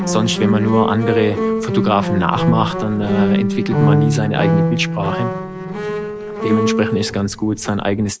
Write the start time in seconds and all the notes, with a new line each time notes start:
0.00 F3
0.34 G3
0.66 A3
0.99 A#3
1.35 A3
1.67 G3
2.00 F3
2.36 E3
2.68 F#3
3.06 G3
3.72 D3
4.36 E3
5.06 F#3
5.74 G#3
6.39 A3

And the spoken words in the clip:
sonst, wenn man nur andere Fotografen nachmacht, dann äh, entwickelt man nie seine eigene Bildsprache. Dementsprechend ist es ganz gut, sein eigenes